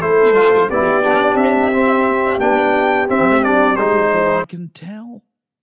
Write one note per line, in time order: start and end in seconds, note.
0.00 0.69 A3
0.00 0.34 E4
0.00 0.69 A4
0.00 0.69 C5
0.34 0.68 F4
0.69 1.34 B3
0.69 1.03 E4
0.69 4.10 G4
0.69 1.36 D5
1.03 1.71 D4
1.34 2.37 C4
1.34 2.38 E5
1.72 2.39 C4
2.39 3.08 B3
2.39 3.07 D4
2.39 3.08 G5
3.08 3.42 C4
3.08 3.76 C4
3.08 3.43 E5
3.42 3.76 D4
3.42 3.76 D5
3.76 4.44 G#3
3.76 4.44 D#4
3.76 4.44 C5
4.12 4.44 C5